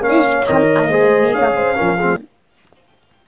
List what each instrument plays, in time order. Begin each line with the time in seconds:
0.00 tuba A#3, trombone C#4, horn C#5, trumpet F5
0.45 tuba D#3, trombone A#4, trumpet D#5
0.88 tuba G#3, trombone G#4, horn C5
1.33 tuba C#4, horn C#5, trumpet F5
1.56 horn C5
1.75 tuba F3, trombone C#4, horn A#4
1.96 trombone C4, horn G#4